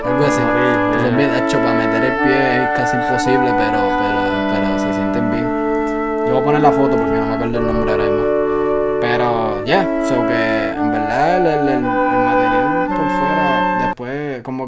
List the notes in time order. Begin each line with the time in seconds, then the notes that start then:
0.00 B3 D4 G#4 D5
1.10 C#4 E4 A4 E5
2.14 D4 F#5
3.23 B3 B4
4.28 G3 E5
5.38 A3 A4
6.46 C#4
7.51 D3 F#4 D5
9.66 C#4 E4 E5
10.72 D4 F#5
11.81 B3 B4 G5
12.86 F#3 C5 A5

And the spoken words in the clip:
algo así. Amarillos, Son yeah. bien- hecho, para meter el pie es casi imposible, pero, pero, pero se sienten bien. Yo voy a poner la foto porque no me acuerdo el nombre ahora mismo. Pero, ya, so que en verdad el, el, el- el material por fuera, después como